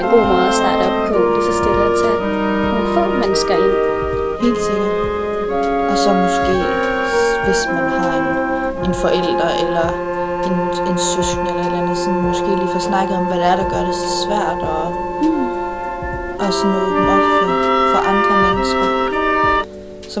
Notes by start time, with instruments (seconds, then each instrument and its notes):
0.00 bassoon A3, clarinet C4, oboe C5, flute F5
0.57 flute D#5
1.11 bassoon A#3, clarinet F4, oboe A#4, flute D5
2.18 bassoon G3, clarinet D#4, flute D#5
2.74 clarinet F4
3.29 bassoon D#3, clarinet G4
4.38 bassoon G#3, clarinet G#4, oboe C5
5.47 bassoon C#4, oboe C#5, flute F5
6.52 clarinet A#4, flute G5
6.59 bassoon C4
7.11 bassoon A#3
7.63 bassoon C4, clarinet E4, oboe C5
8.75 bassoon F3, clarinet F4, flute G#5
9.85 flute A5
15.30 bassoon F4
16.37 bassoon E4, clarinet G4, flute A#5
16.88 bassoon D4
16.94 oboe D5
17.44 bassoon C4, oboe E5
17.99 bassoon F4, oboe D5
18.55 bassoon C4, oboe E5
19.10 bassoon D#4, oboe D5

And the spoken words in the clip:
en god måde at starte op på, lige så stille at tage nogle få mennesker ind. Helt sikkert. Og så måske, hvis man har en, en forælder eller en, en søskende eller et eller andet, sådan måske lige få snakket om, hvad det er, der gør det så svært, og, Mm. og sådan åbne op for, for andre mennesker. Så